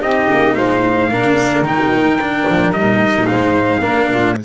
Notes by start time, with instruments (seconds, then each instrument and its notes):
0.00 double bass C4, cello D#4, saxophone G4, trumpet D#5
0.30 double bass A#3
0.54 double bass G#3, saxophone C5, trumpet F5
1.08 double bass A#3, cello D4, saxophone A#4
1.62 double bass D#3, cello D#4, trumpet G5
2.20 cello D4
2.49 double bass F3
2.70 double bass G3, cello D#4, trumpet D#5
3.26 double bass G#3, saxophone C5, trumpet F5
3.80 double bass A#3, cello D4, saxophone A#4
4.08 saxophone F4